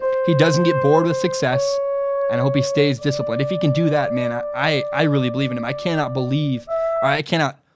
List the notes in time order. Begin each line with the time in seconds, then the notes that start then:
0.00 C5
1.49 C#5
2.97 D5
6.67 E5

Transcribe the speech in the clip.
He doesn't get bored with success and I hope he stays disciplined. If he can do that, man, I, I really believe in him. I cannot believe, or I cannot